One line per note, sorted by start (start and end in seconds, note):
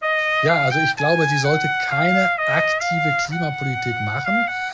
0.01 0.48 D#5
0.49 0.70 F5
0.70 0.94 G5
0.97 1.44 G#5
1.44 1.90 F#5
1.90 2.38 F5
2.38 2.80 D#5
2.80 3.27 F5
3.31 4.25 F#5
4.25 4.47 F5
4.47 4.71 F#5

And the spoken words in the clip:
Ja, also ich glaube, sie sollte keine aktive Klimapolitik machen,